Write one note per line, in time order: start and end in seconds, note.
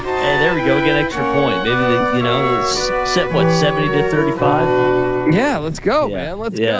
0.00 0.56 D#4
0.00 0.55 F#4
0.00 0.30 C5
0.00 0.57 A5
0.30 1.10 B4
0.56 1.11 E4
0.56 1.11 G5
1.10 1.65 A#3
1.10 1.64 C#4
1.10 1.65 C#5
1.10 2.20 F#5
1.64 2.19 B3
1.64 2.19 D5
2.19 2.74 A#3
2.19 3.31 F#4
2.19 2.74 C#5
2.19 2.74 E5
2.74 3.30 B3
2.74 3.83 B4
2.74 3.29 D5
3.29 3.83 E3
3.29 3.86 G4
3.29 4.36 C#5
3.83 4.38 F#3
3.83 4.12 F#4
3.83 4.38 A#4
4.12 4.37 E4
4.36 5.48 B2
4.36 5.46 D4
4.36 5.47 F#4
4.36 5.45 B4